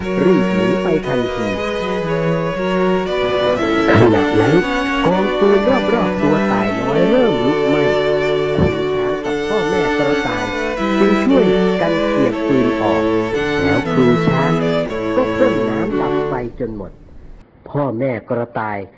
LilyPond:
<<
  \new Staff \with { instrumentName = "violin" } { \time 4/4 \tempo 4 = 117 cis''2 dis''2 | cis''2 d''4 e''4 | fis''2 d''2 | e''4. d''2~ d''8~ |
d''2 fis''2~ | fis''4 e''4 d''2 | cis''2 fis''4 e''4~ | e''8 d''8 cis''2 fis'4 | }
  \new Staff \with { instrumentName = "violin" } { \time 4/4 ais'2 b'2~ | b'4 ais'4 b'4 a'4~ | a'4 cis''4 fis'4 b'4~ | b'4 a'2.~ |
a'4 fis'4 a'2 | b'2 a'4 b'4 | a'1 | gis'4 e'2 d'4 | }
  \new Staff \with { instrumentName = "viola" } { \time 4/4 fis'2. gis'4~ | gis'4 fis'2 e'4 | d'4 cis'4 d'2~ | d'4 cis'4 fis'2~ |
fis'2 d'2~ | d'4 e'4 fis'4 e'4~ | e'2 d'8 cis'8 b8 a8 | b4 a2. | }
  \new Staff \with { instrumentName = "cello" } { \time 4/4 fis2 b8 ais8 gis8 fis8 | e4 fis4 b4 cis'4 | d'8 cis'8 b8 ais8 b8 a8 g8 fis8 | g4 a4 d2~ |
d2. d'8 cis'8 | b8 a8 g4 fis4 gis4 | a4 a,4 d4 e4~ | e4 a,2 d4 | }
>>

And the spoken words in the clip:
รีบหนีไปทันทีขณะนั้นกองฟืนรอบๆตัวตายน้อยเริ่มลุกไหม้ครูช้างกับพ่อแม่กระต่ายจึงช่วยกันเขี่ยฟืนออกแล้วครูช้างก็พ่นน้ำดับไฟจนหมดพ่อแม่กระต่าย